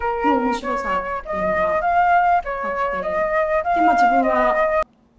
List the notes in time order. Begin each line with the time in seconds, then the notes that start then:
0.00 A#4
0.62 C#5
1.25 D#5
1.81 F5
2.44 C#5
3.02 D#5
3.63 F5
4.22 D#5